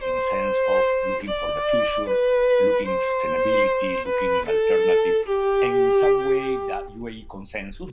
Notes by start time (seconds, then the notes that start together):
0.00 C5
1.26 D5
2.06 B4
2.84 C5
4.05 B4
4.47 A4
5.25 G4